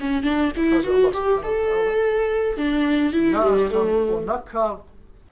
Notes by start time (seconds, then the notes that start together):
0.00 C#4
0.23 D4
0.56 E4
0.83 F#4
1.13 G4
1.43 A4
2.57 D4
3.12 E4
3.41 G3
3.70 A3